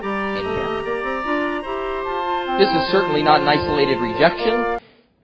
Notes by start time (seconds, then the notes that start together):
0.00 G3 G4 D5 A#5
0.42 A3 D#5
0.84 A#3 D5
1.03 C4
1.23 D4 F4
1.62 E4 G4 C5
2.04 F4 A5
2.24 F4
2.46 C4 G5
2.63 E4
2.86 F3 F4 A5
4.37 A#3 D5 F5